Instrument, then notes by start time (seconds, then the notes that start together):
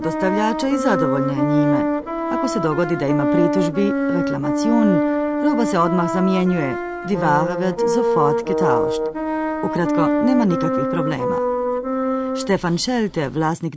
bassoon
0.00 D#4
0.69 C4
1.34 D4
2.05 E4
2.70 F4
3.06 D4
3.71 C#4
4.41 D4
5.76 E4
6.44 F4
7.12 F3
7.75 A#3
8.43 D#3
9.13 D#4
9.82 D4
10.47 C4
11.17 B3
11.82 C4